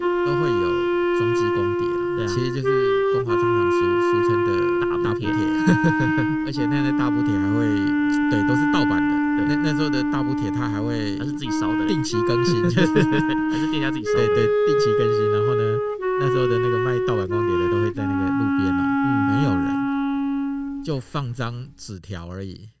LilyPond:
\new Staff \with { instrumentName = "clarinet" } { \time 4/4 \tempo 4 = 92 f'1 | g'4 f'2. | dis'2 d'2~ | d'1~ |
d'4. dis'4 f'4 dis'8~ | dis'4. gis'2~ gis'8~ | gis'8 fis'2 f'4 cis'8~ | cis'1 | }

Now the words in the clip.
都会有装机光碟啦，对啊，其实就是光华商场俗俗称的大补帖，而且那那大补贴还会，对，都是盗版的。对，那那时候的大补贴它还会还是自己烧的，定期更新，就是 还是店家自己烧的，对对，定期更新，然后呢？那时候的那个卖盗版光碟的都会在那个路边哦，嗯，没有人，就放张纸条而已。